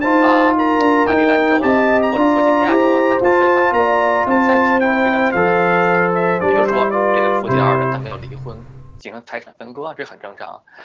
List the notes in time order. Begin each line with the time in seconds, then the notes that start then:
0.00 D#4 F4 C5 A5
0.57 A#4 A#5
0.78 D4
1.07 D#4 G5
1.60 C4 G4 D#5 A5
2.02 A#5
2.14 D4 F4 D5
2.66 E4 G4 C5
3.21 F4 A5
3.71 A#3 D5 A#5
4.26 C4 C5 A5
4.80 E4 G5
5.32 F3 A4 F5
6.14 E5
6.40 G3 D4 D5
6.66 E4 C5
6.90 F4 B4 D5
7.44 C3 E4 G4 C5